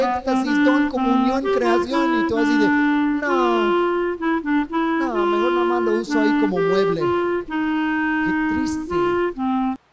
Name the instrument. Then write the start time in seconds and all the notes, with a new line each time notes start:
clarinet
0.00 B3
0.24 C4
0.44 D4
0.93 C4
1.42 G4
1.61 F4
1.90 E4
2.32 D4
3.25 F4
4.18 E4
4.42 D4
4.69 E4
5.11 F4
6.06 D4
6.52 G4
6.96 F4
7.48 D#4
8.86 F4
9.33 C4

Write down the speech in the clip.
éxtasis, don, comunión, creación. Y tú así de, no, no, mejor nada más lo uso ahí como mueble. Qué triste.